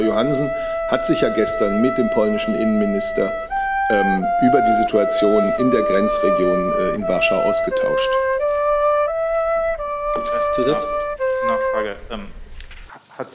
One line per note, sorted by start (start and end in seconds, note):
0.00 3.49 E5
3.49 4.18 G5
4.20 4.89 F5
4.90 5.57 E5
5.57 6.97 D5
7.00 7.70 E5
7.70 8.39 C5
8.39 9.07 D5
9.07 9.77 E5
9.77 11.17 D5
11.18 11.88 C5